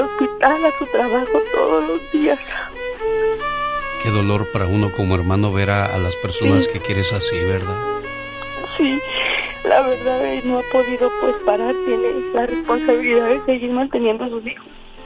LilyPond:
\new Staff \with { instrumentName = "viola" } { \time 4/4 \tempo 4 = 142 gis'4 cis''4 b'4 a'8 b'8 | cis''2~ cis''8 b'8 a'4 | d''4 cis''4 ais'2~ | ais'4 b'2 ais'4 |
b'4 ais'4 gis'4 cis''4~ | cis''4 c''4 cis''2~ | cis''4 b'4 gis'4 fis'4~ | fis'4. e'8 dis'4 gis'4 | }